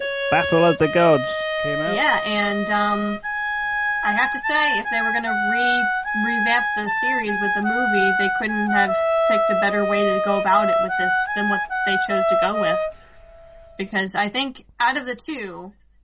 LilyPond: \new Staff \with { instrumentName = "clarinet" } { \time 4/4 \tempo 4 = 149 cis''2 dis''2~ | dis''1 | gis''2. a''4 | gis''4 fis''2 gis''4~ |
gis''4 a''4 gis''4 fis''4~ | fis''4 gis''8 fis''8 e''2 | dis''2 e''4 fis''4 | gis''4 fis''4 e''4 dis''4 | }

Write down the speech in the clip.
Battle of the Gods came out. Yeah, and um, I have to say, if they were going to re revamp the series with the movie, they couldn't have picked a better way to go about it with this than what they chose to go with. Because I think out of the two,